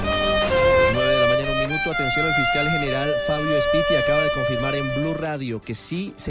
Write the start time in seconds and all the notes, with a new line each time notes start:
0.03 D#5
0.48 C5
0.93 D5
1.43 D#5
1.69 G5
1.91 F5
2.86 D5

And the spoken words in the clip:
9 de la mañana, un minuto. Atención, el fiscal general Fabio Espiti acaba de confirmar en Blue Radio que sí se